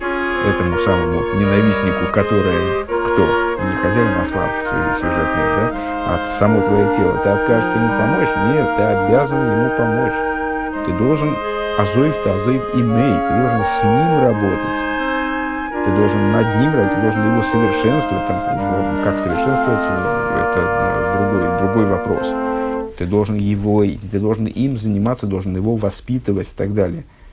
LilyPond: <<
  \new Staff \with { instrumentName = "flute" } { \time 4/4 \tempo 4 = 84 cis''2 dis''2 | cis''4 c''4 ais'4 dis''4 | f''2 g''2 | f''4 g''2 dis''4~ |
dis''2 f''4 g''4 | gis''2. g''4~ | g''4 f''4. dis''8 f''8 dis''8 | d''2. c''4 | }
  \new Staff \with { instrumentName = "oboe" } { \time 4/4 gis'4 ais'8 cis''4. c''4 | ais'4 gis'4 g'8 f'8 g'4 | c''4 ais'2.~ | ais'2. c''4~ |
c''2 cis''2 | c''2 ais'2 | c''2 ais'4 f'4~ | f'1 | }
  \new Staff \with { instrumentName = "clarinet" } { \time 4/4 f'2 ais'4 gis'8 g'8 | f'4 dis'2.~ | dis'4 d'4 dis'2~ | dis'8 d'8 dis'2. |
gis'2. ais'4 | dis'2 f'4 dis'4~ | dis'2 d'4 c'4 | ais2. c'4 | }
  \new Staff \with { instrumentName = "bassoon" } { \time 4/4 cis'8 c'8 ais4 g4 gis4 | ais4 c'8 cis'8 dis'4 c'8 ais8 | gis4 ais4 dis8 f8 g8 dis8 | ais4 dis2 gis4~ |
gis2 cis'4 ais4 | gis4 c'4 d'4 dis'8 d'8 | c'8 ais8 gis4 g4 a4 | ais2. a4 | }
>>